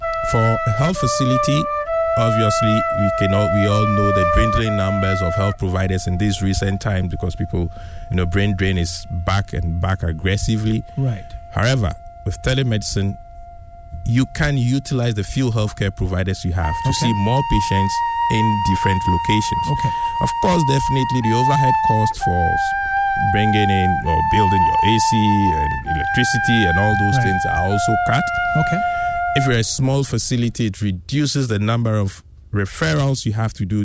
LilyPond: \new Staff \with { instrumentName = "flute" } { \time 4/4 \tempo 4 = 65 e''4 d''4 e''2 | d''4 e''4 f''2~ | f''1~ | f''1~ |
f''2 ais''2~ | ais''2. a''4 | g''2 a''2 | g''2 f''2 | }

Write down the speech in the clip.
For a health facility, obviously we can all we all know the dwindling numbers of health providers in these recent times because people, you know, brain drain is back and back aggressively. Right. However, with telemedicine, you can utilize the few healthcare providers you have to Okay. see more patients in different locations. Okay. Of course, definitely the overhead cost for bringing in or building your AC and electricity and all those Right. things are also cut. Okay. If you're a small facility, it reduces the number of referrals you have to do